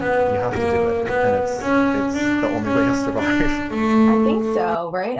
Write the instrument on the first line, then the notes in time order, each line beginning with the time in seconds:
double bass
0.00 B3
0.54 A#3
1.08 B3
1.61 C#4
2.14 D4
2.64 C#4
3.18 D4
3.70 A3